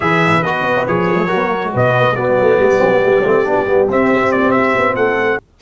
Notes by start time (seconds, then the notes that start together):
0.00 E3 G#4 B4 E5
0.43 B3 F#4 D#5
0.87 F3 G#4 C#5
1.26 F#3 F#4 A#4
1.73 B2 B4 D#5
2.15 B3 F#4 D5
2.41 A3
2.58 G3 G4
2.81 F#3
3.02 G3
3.23 A3 C4
3.44 B3 D4
3.66 G3 B3
3.88 C4 E5
4.31 D5
4.51 E5
4.76 B3
4.95 A3 A4 F#5